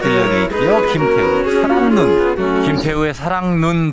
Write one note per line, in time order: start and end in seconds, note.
0.00 0.49 F#3
0.00 0.24 F#4
0.00 0.48 A#4
0.00 0.48 C#5
0.26 0.49 E4
0.49 0.96 G#3
0.49 0.72 D#4
0.49 0.96 G#4
0.49 0.96 B4
0.72 0.83 C#4
0.86 0.96 B3
0.96 1.20 A#3
0.96 2.14 C#4
0.96 1.67 F#4
0.96 1.43 A#4
1.20 1.43 B3
1.44 1.92 C#4
1.44 1.68 G#4
1.67 1.79 F4
1.67 1.90 F#4
1.80 1.89 D#4
1.89 2.37 C#3
1.89 2.36 F4
1.89 2.36 G#4
2.18 2.37 B3
2.36 2.84 F#3
2.36 2.84 A3
2.36 2.84 C#4
2.36 2.83 F#4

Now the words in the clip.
들려드릴게요. 김태우, 사랑눈. 김태우의 사랑눈